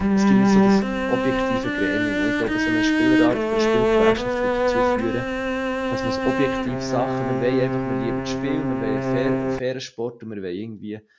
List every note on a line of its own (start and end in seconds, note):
0.00 0.81 G3
0.81 1.63 C4
1.63 2.46 D4
2.47 3.30 D#4
3.33 4.16 A3
4.16 4.99 B3
4.99 6.66 C4
6.67 9.59 C3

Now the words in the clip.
Es gibt nicht so das objektive Gremium. Und ich glaube, so ein Spielerrat oder eine Spielergewerkschaft würde dazu führen, dass man so objektiv Sachen, wir wollen einfach, wir lieben das Spiel, wir wollen einen, fair, einen fairen Sport und wir wollen irgendwie,